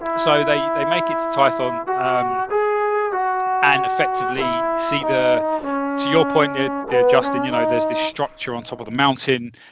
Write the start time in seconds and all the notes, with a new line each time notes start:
0.00 E4
1.86 F#4
2.50 G#4
3.12 F#4
4.39 E4
5.01 D#4
5.61 C#4
6.91 B3
7.21 C#4
7.50 D#4